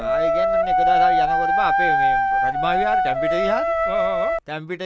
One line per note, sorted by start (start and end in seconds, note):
0.00 0.62 E5
0.62 1.25 F#5
1.25 2.51 G5
2.52 3.13 F#5
3.13 4.39 E5